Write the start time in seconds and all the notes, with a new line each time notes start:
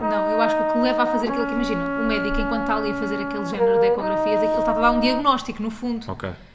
0.00 D#4
1.27 C#4
3.56 A#3
3.99 D#4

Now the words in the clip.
Não, eu acho que o que leva a fazer aquilo que imagina, o médico enquanto está ali a fazer aquele género de ecografias, ele está a dar um diagnóstico no fundo. Ok.